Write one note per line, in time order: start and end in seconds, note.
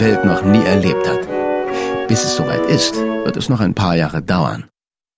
0.00 0.42 A#3
0.00 0.41 C#4
0.00 0.63 F#4
0.00 0.42 F#5
0.41 0.83 B3
0.41 0.82 D4
0.41 0.81 D5
0.65 0.82 G#4
0.81 1.24 F#3
0.81 1.26 F#4
0.81 1.23 A#4
0.81 1.23 C#5
1.26 1.67 G#3
1.26 1.64 D4
1.26 2.51 F#4
1.26 1.66 B4
1.64 2.08 A#3
1.64 2.06 C#4
1.64 2.07 C#5
2.06 2.89 B3
2.06 2.49 B3
2.06 2.93 D5
2.50 2.92 G#3
2.50 3.34 E4
2.90 3.32 A3
2.90 3.34 A3
2.90 3.37 C#5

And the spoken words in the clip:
Welt noch nie erlebt hat. Bis es soweit ist, wird es noch ein paar Jahre dauern.